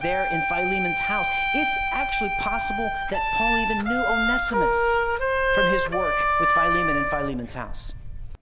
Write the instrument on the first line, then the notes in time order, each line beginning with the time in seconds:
oboe
0.00 G5
3.13 A5
3.85 F5
4.52 A#4
5.19 C5
5.91 D5